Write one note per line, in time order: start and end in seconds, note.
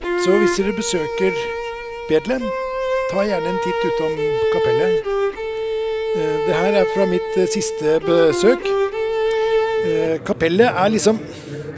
0.03 0.58 F4
0.58 2.36 A#4
2.39 3.27 C5
3.27 4.16 A#4
4.17 5.03 A4
5.03 5.33 G4
5.35 8.00 A4
8.00 8.29 G4
8.29 8.59 F4
8.62 8.92 G4
8.92 10.08 A4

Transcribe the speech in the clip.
Så hvis dere besøker Betlehem, ta gjerne en titt utom kapellet. Eh, det her er fra mitt eh, siste besøk. Kapellet er liksom